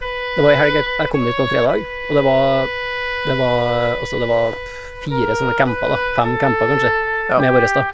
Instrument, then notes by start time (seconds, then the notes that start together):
oboe
0.01 B4
1.13 C#5
1.68 B4
5.10 A#4
5.65 B4
6.23 A4
7.37 G4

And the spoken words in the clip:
det var i helg jeg- kom dit på en fredag, og det var det var, altså det var fire sånne camper, da. Fem camper, kanskje, Ja. med våre, da.